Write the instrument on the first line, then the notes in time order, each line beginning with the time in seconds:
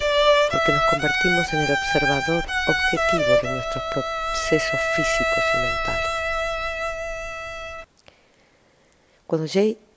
violin
0.00 D5
0.50 E5
0.99 F#5
1.47 G5
2.47 F#5
2.96 E5
3.17 D5
3.43 E5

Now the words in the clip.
porque nos convertimos en el observador objetivo de nuestros procesos físicos y mentales. Cuando Jay